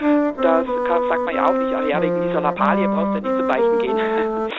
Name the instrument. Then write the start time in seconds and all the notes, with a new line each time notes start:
bassoon
0.00 D4
0.36 C4
0.65 B3
1.31 C4
1.92 F3
2.57 G3
3.22 C4
3.55 A#3
3.85 A3